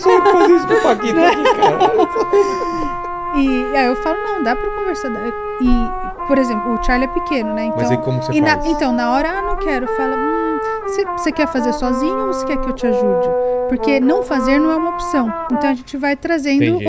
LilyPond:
\new Staff \with { instrumentName = "trombone" } { \time 4/4 \tempo 4 = 122 f'4 fis'4 gis'4. fis'8 | f'2. gis'4~ | gis'2.~ gis'8 fis'8~ | fis'8 f'2~ f'8 dis'4~ |
dis'4 d'4 dis'4 f'8 g'8 | a'2 g'8 f'8 e'8 d'8 | c'2 b2 | a8 b8 c'4 f'4 e'8 d'8 | }